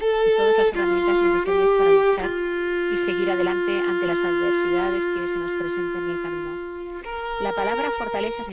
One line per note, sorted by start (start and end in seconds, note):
0.00 0.74 A4
0.74 1.45 F4
1.45 2.19 G4
2.21 7.03 F4
7.04 8.49 A#4